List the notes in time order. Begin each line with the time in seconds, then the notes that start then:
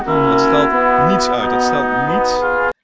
0.00 A#3 C#4 E4 F#4
0.70 B3
1.38 B2 D#4
2.06 B3
2.38 F4 G#4